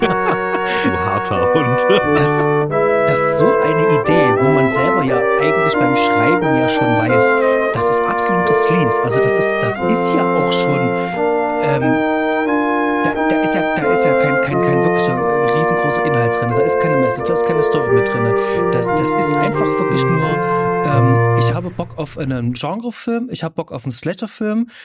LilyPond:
<<
  \new Staff \with { instrumentName = "trumpet" } { \time 4/4 \tempo 4 = 89 cis''2 d''2 | e''4 c''4 d''8 e''4 d''8 | e''8 f''4 g''4 f''8 dis''8 d''8~ | d''4. dis''4 f''4.~ |
f''4. g''4 gis''4 g''8~ | g''8 f''4 dis''4 d''4.~ | d''8 c''4 d''2~ d''8 | f''4 c''2 d''4 | }
  \new Staff \with { instrumentName = "horn" } { \time 4/4 ais'2 b'4 a'4 | b'4. a'8 g'4 a'8 ais'8~ | ais'2~ ais'8 c''4 ais'8~ | ais'2~ ais'8 a'4.~ |
a'8 ais'2.~ ais'8~ | ais'8 c''4 a'4 ais'4.~ | ais'8 c''4 ais'2~ ais'8~ | ais'2 a'4 ais'4 | }
  \new Staff \with { instrumentName = "trombone" } { \time 4/4 fis'1 | e'2 d'8 e'8 f'8 g'8~ | g'8 f'4 dis'8 d'8 c'4 f'8~ | f'4. g'4 c'4.~ |
c'8 d'4 dis'4 f'4 dis'8~ | dis'8 c'4 f'2~ f'8~ | f'2~ f'8 g'4. | f'4 g'4 f'2 | }
  \new Staff \with { instrumentName = "tuba" } { \time 4/4 fis2 b4 d4 | gis4 a4 b8 c'4 cis'8~ | cis'8 d'4 dis'4 a4 ais8~ | ais8 a4 g4 f4.~ |
f8 ais4 dis'4 d'4 dis'8~ | dis'8 a4 f4 ais4.~ | ais8 a4 ais8 a8 g4 f8 | dis8 d8 dis8 c8 f4 ais,4 | }
>>